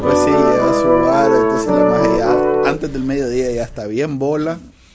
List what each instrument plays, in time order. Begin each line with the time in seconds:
0.00 bassoon B3, saxophone D4, horn F#4, flute D5
0.29 bassoon A3
0.55 bassoon G#3, saxophone E4, horn B4
0.82 bassoon E3
1.10 bassoon A3, horn A4, flute C#5
1.65 bassoon F#3, saxophone D4, flute D5
1.95 saxophone E4
2.22 bassoon D3, saxophone F#4, flute B4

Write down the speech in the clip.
Pues sí, lleva su guaro. Entonces la más ya antes del mediodía ya está bien bola.